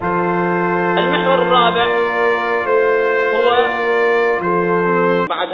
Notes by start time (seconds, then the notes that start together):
0.00 F3 F4 A4 C5
1.76 A#3 A#4 D5
2.64 A3 C5
3.52 A#3 A#4 D5
4.39 F3 A4 C5
4.84 C4